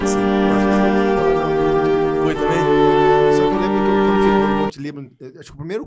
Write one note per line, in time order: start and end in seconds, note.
0.00 1.16 G3
0.00 2.34 A#3
0.00 1.17 D4
0.00 2.34 G4
1.17 2.34 D#3
1.17 2.34 G4
2.34 3.50 D3
2.34 4.69 D4
2.34 3.52 F#4
2.34 3.51 A4
3.50 4.68 G3
3.50 4.70 G4
3.57 4.70 A#4